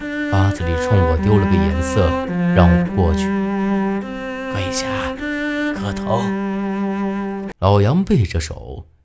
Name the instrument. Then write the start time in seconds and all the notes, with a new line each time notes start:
cello
0.00 D4
0.59 B3
1.17 G3
1.71 C4
2.28 F3
2.88 G3
4.02 C4
5.19 D4
5.75 G3